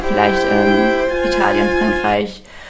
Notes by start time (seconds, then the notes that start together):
0.00 E4 G4 C5 G5
1.08 F4 G#5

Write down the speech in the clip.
vielleicht ähm, Italien, Frankreich